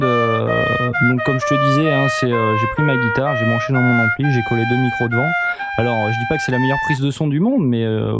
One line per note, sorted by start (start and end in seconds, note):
0.00 0.45 D5
0.46 0.92 D#5
0.92 1.15 F5
1.17 1.40 D#5
1.40 1.83 D5
1.83 2.29 D#5
2.31 2.76 C5
2.76 3.23 A#4
3.25 3.71 D#5
3.73 4.19 F5
4.22 5.10 G5
5.10 5.57 F5
5.58 6.51 G5
6.51 6.97 A5